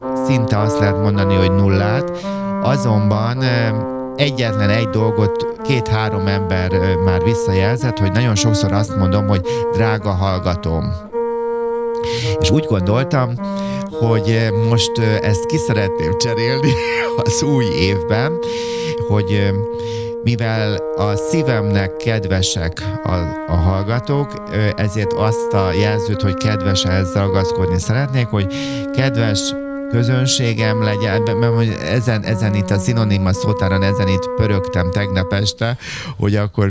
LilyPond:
\new Staff \with { instrumentName = "bassoon" } { \time 4/4 \tempo 4 = 54 c8 d8 e8 f8 g4 c4 | c'8 ais8 a4 ais4 dis'8 d'8 | c'8 ais8 gis4 ais4 dis8 f8 | g8 dis8 ais2.~ |
ais2~ ais8 dis4.~ | dis8 dis'4 gis4 ais4 c'8~ | c'8 ais8 gis8 cis'2 b8 | ais8 gis8 fis4 b2 | }